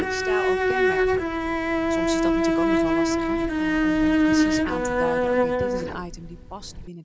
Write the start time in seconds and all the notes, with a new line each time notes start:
0.00 F#4
1.18 E4
3.49 D#4
4.68 B3